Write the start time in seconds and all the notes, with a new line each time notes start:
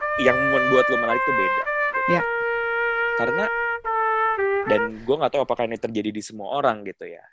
0.00 D5
1.09 C5
1.65 D5
1.93 C5
2.18 A#4
3.84 A4
4.37 G4
4.65 A4
4.76 A#4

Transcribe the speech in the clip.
yang membuat lo menarik tuh beda gitu. Ya. Karena dan gue nggak tahu apakah ini terjadi di semua orang gitu ya.